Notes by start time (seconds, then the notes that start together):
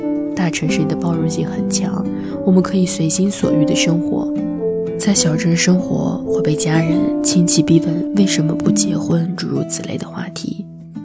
0.00 D4
0.62 C4
1.16 B3
2.30 C#4
3.45 D4
4.57 A3
5.14 B3
5.67 C#4
6.25 A3
6.85 D4